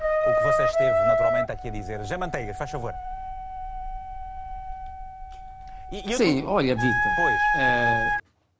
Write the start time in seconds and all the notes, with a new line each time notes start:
0.00 D#5
0.72 E5
1.43 F#5
6.76 G#5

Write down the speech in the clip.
o que você esteve naturalmente aqui a dizer. José Manteigas, faz favor. E, Sim, tô... olha, Vitor. Pois. É,